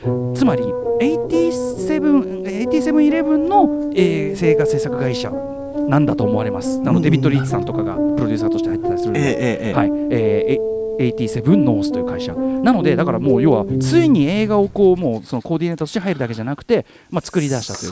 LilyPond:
\new Staff \with { instrumentName = "tuba" } { \time 4/4 \tempo 4 = 136 b,4 b4 ais4 b4 | fis2 b4 cis'4 | d'4 g4 a4 b4 | cis'4 d'4 b4 c'4 |
c4 f'8 e'8 d'4 e'4 | f'4 cis'4 d'4 a4~ | a2 d'4 b4 | c'4 f4 g4 c4 | }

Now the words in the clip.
つまり87 8711の、えー映画制作会社 なんだと思われます。あうんのデビッド・リーチさんとかがプロデューサーとして入ってたりするんで、はい、えーえ 87ノースという会社。なのでだからもう要はついに映画をこうもうそのコーディネーターとして入るだけじゃなくて、まあ、作り出したという。